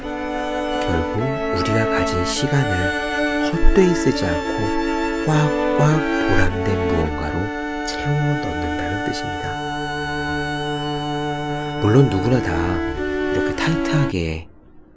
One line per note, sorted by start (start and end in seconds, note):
0.00 1.18 B3
0.00 1.19 D4
0.00 14.12 A4
0.00 1.19 F#5
1.19 2.35 A3
1.19 2.36 C#4
1.19 2.36 E5
2.35 3.52 D4
2.35 3.53 D4
2.35 3.53 F#5
3.52 5.29 C#4
3.52 4.12 E4
3.52 5.88 A5
4.12 4.42 D4
4.44 5.31 E4
5.30 5.89 B3
5.30 5.89 D4
5.89 6.48 C#4
5.89 6.48 E4
5.89 6.49 G5
6.48 7.06 A3
6.48 7.08 C#4
6.48 14.12 F#5
7.08 9.42 D4
7.08 12.36 D4
9.42 12.95 D3
12.36 12.95 E4
12.95 13.54 D4
12.95 13.54 F#4
13.54 14.12 C#4
13.54 14.12 E4